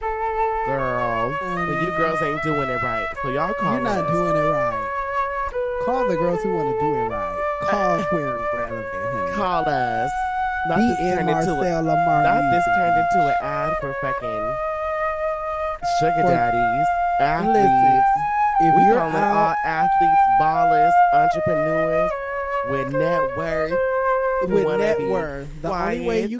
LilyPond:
\new Staff \with { instrumentName = "flute" } { \time 4/4 \tempo 4 = 76 a'4 cis''4 dis''4 e''4 | cis''4 d''4 cis''4 b'4 | a'4 d''2 cis''4 | fis''2. f''4~ |
f''4 dis''8 cis''8 dis''2 | f''2 g''4 gis''8 g''8 | gis''4 g''4 f''4 dis''4 | cis''4 c''8 cis''16 dis''16 c''4 ais'4 | }